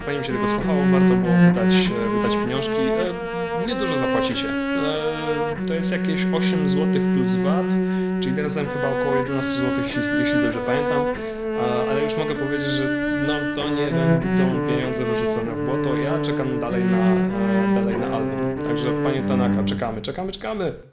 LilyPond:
\new Staff \with { instrumentName = "cello" } { \time 4/4 \tempo 4 = 97 ais8 gis8 fis4 f8 fis8 gis4 | a4 ais4 c'4 cis'4 | ais4 fis2.~ | fis2 b4 cis'4 |
d'4 b4 a2 | d'2 d8 e8 fis8 d8 | a4 d2 fis4 | g4 c4 d4 g,4 | }